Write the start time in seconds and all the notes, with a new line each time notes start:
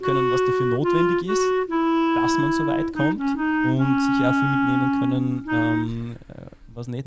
0.00 F#4
0.80 F4
1.24 F#4
1.67 E4
2.92 D#4
3.15 C#4
3.35 D#4
3.75 C#4
5.44 D#4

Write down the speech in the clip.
können, was dafür notwendig ist, dass man so weit kommt und sich auch viel mitnehmen können, ähm, äh, was nicht